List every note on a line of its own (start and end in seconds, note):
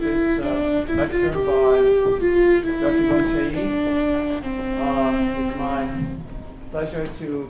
0.00 0.42 E4
0.42 0.86 D4
0.87 1.09 E4
1.10 1.32 F4
1.33 2.20 G4
2.20 2.63 F4
2.63 3.51 E4
3.54 4.42 D4
4.42 6.18 C4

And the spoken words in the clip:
this uh, lecture by Dr. Ghomshei. Uh, it's my pleasure to